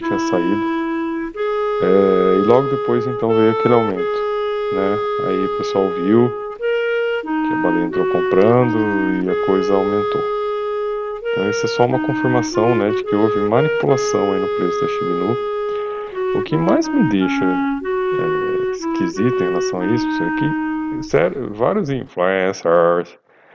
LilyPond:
\new Staff \with { instrumentName = "clarinet" } { \time 4/4 \tempo 4 = 91 e'2 gis'2~ | gis'4 a'4 gis'2~ | gis'2 ais'4 dis'4 | fis'4 dis'4 gis'2~ |
gis'4 ais'4 dis'4 f'8 fis'16 gis'16~ | gis'8 ais'8 gis'2.~ | gis'8 fis'8 e'8 dis'8 cis'4 fis'4~ | fis'8 e'8 fis'4 dis'2 | }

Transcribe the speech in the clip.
tinha saído. É, e logo depois, então, veio aquele aumento, né? Aí o pessoal viu que a baleia entrou comprando e a coisa aumentou. Então, isso é só uma confirmação né, de que houve manipulação aí no preço da Shibinu. O que mais me deixa é, esquisito em relação a isso é que sério, vários influencers